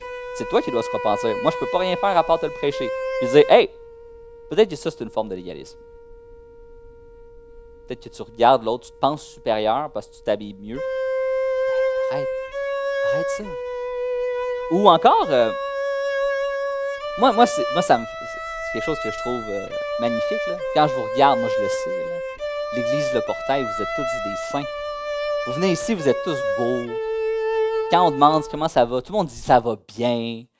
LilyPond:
\new Staff \with { instrumentName = "violin" } { \time 4/4 \tempo 4 = 67 b'2. c''4 | ais'1~ | ais'1 | c''2 cis''4 b'4~ |
b'4 cis''2 d''4 | e''2 d''4 c''4~ | c''4 d''4 e''4. d''8~ | d''4 cis''4 a'2 | }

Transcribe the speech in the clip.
C'est toi qui dois se repentir. Moi, je ne peux pas rien faire à part te le prêcher. Puis dire, hey, peut-être que ça, c'est une forme de légalisme. Peut-être que tu regardes l'autre, tu te penses supérieur parce que tu t'habilles mieux. Ben, arrête. Arrête ça. Ou encore, euh, moi, moi, moi ça c'est quelque chose que je trouve euh, magnifique. Là. Quand je vous regarde, moi, je le sais. L'Église Le Portail, vous êtes tous des saints. Vous venez ici, vous êtes tous beaux. Quand on demande comment ça va, tout le monde dit ça va bien.